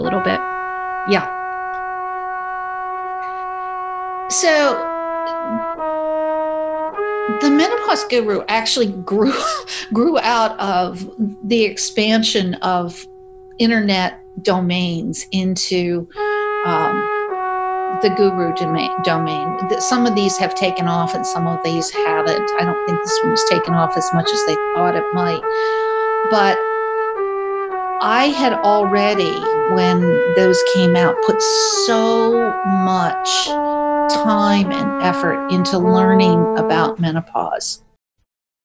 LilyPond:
\new Staff \with { instrumentName = "trombone" } { \time 4/4 \tempo 4 = 52 fis'1 | e'4 dis'4 gis'4 fis'4~ | fis'1~ | fis'2 gis'4 fis'4~ |
fis'2. gis'4 | a'8 fis'8 gis'4 a'4. g'8 | fis'8 e'8 fis'16 g'16 a'8 b'4 a'8 g'8 | fis'4 d'4 cis'4 a4 | }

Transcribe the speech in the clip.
little bit. Yeah. So the menopause guru actually grew grew out of the expansion of internet domains into um, the guru domain, domain. Some of these have taken off and some of these haven't. I don't think this one has taken off as much as they thought it might. But I had already, when those came out, put so much time and effort into learning about menopause.